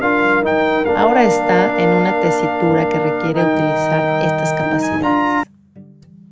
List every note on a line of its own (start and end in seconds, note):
0.00 0.42 D4
0.00 0.43 F4
0.00 5.42 A#4
0.00 0.42 F5
0.42 0.84 D#4
0.42 0.85 G5
0.85 3.36 A#3
0.85 3.33 D4
0.85 3.35 F5
3.33 4.61 D#3
3.33 5.00 D#4
3.33 4.81 G5
4.62 5.01 D#4
4.81 5.02 G#5
5.01 5.43 D4
5.01 5.43 F4
5.01 5.43 A#5